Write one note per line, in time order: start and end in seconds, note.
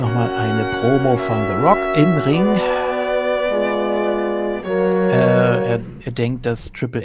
0.00 2.33 A#3
0.00 2.32 C#4
0.00 3.46 F#4
0.00 1.18 F#5
1.18 2.32 E5
2.32 4.62 B3
2.32 3.48 B3
2.32 4.62 D5
3.48 4.63 G#3
3.48 4.62 F4
4.62 5.78 F#3
4.62 5.81 A#3
4.62 5.78 F#4
4.62 5.79 C#5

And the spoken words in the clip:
nochmal eine Promo von The Rock im Ring. Äh, er, er denkt, dass Triple